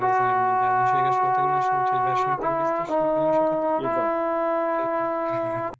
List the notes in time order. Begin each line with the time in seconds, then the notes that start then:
0.00 F#4
2.41 E4
2.88 D#4
3.82 E4